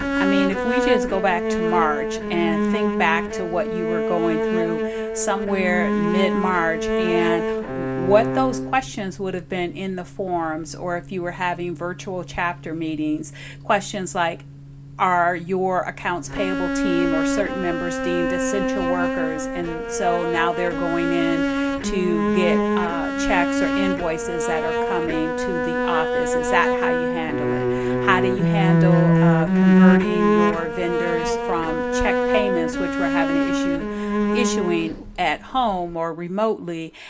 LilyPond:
\new Staff \with { instrumentName = "cello" } { \time 4/4 \tempo 4 = 55 cis'8 b8 a4 gis4 a4~ | a4 gis4 a4 c4 | cis1~ | cis2. cis'4 |
c'2 ais4 cis'4 | gis4 cis'4 ais4 b4~ | b4 b,4 e4 fis8 gis8 | ais4 b4 cis'4 gis4 | }